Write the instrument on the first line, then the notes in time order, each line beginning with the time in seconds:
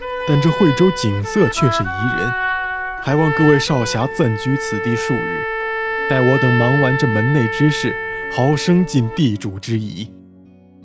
oboe
0.00 B4
1.23 A4
1.55 E4
1.83 F#4
3.08 A4
3.67 B4
3.99 A4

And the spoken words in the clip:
但这惠州景色却是宜人，还望各位少侠暂居此地数日，待我等忙完这门内之事。”好生尽地主之谊。